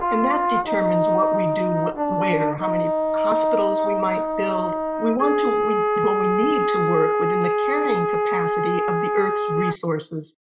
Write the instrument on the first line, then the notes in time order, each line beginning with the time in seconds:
trombone
0.00 F4
0.65 D#4
1.94 D4
2.58 D#4
5.18 G#4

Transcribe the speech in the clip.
And that determines what we do where, how many hospitals we might build, we want to we well we need to work within the carrying capacity of the earth's resources.